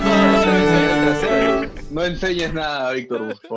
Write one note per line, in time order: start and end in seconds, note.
0.00 0.43 G3
0.00 0.42 C#4
0.00 1.44 A4
0.00 0.41 E5
0.42 0.64 F#3
0.42 1.26 D4
0.42 1.25 F#5
0.64 0.85 E3
0.85 1.24 D3
1.24 1.65 A3
1.24 1.68 C#4
1.24 1.67 E5
1.44 1.65 G4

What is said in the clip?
no, enseñar, el, lo tra- enseñar el enseñes, trasero, no. No enseñes nada, Víctor,